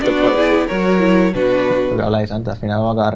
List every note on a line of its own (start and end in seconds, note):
0.00 0.68 B3
0.00 0.35 D4
0.00 0.35 F#4
0.00 0.67 D5
0.35 0.69 E4
0.35 0.66 G#4
0.66 1.33 F#3
0.66 0.99 F#4
0.66 1.33 A#4
0.66 1.34 C#5
0.99 1.32 E4
1.33 2.00 B2
1.33 2.00 D4
1.33 2.01 F#4
1.33 2.00 B4